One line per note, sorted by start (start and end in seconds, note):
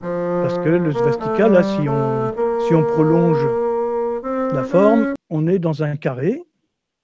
0.01 0.93 F3
0.93 1.16 A#3
1.19 1.41 A3
1.41 1.85 G3
1.85 2.32 A3
2.35 4.22 A#3
4.22 4.69 C4
4.69 5.16 C#4